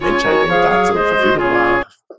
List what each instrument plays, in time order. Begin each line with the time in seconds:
0.00 bassoon C#3, clarinet F4, oboe C#5, flute G#5
0.23 bassoon D#3, clarinet F#4
0.46 bassoon F3, clarinet G#4, flute F5
0.69 bassoon F#3
0.93 bassoon G#3, oboe C5, flute D#5
1.18 clarinet F#4
1.36 bassoon C#3, clarinet F4, oboe G#4, flute C#5